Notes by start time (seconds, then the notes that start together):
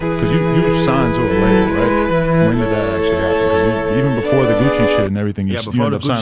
0.00 E3 E4 G#4 B4
1.28 F#3 A4
1.68 G#3 B4
2.09 E3
2.52 A3 A4 C#5
4.22 B3 D4 D5
4.62 G#4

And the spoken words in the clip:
Because you you signed to a label, right? When did that actually happen? Because you even before the Gucci shit and everything, you, Yeah, you ended up Gucci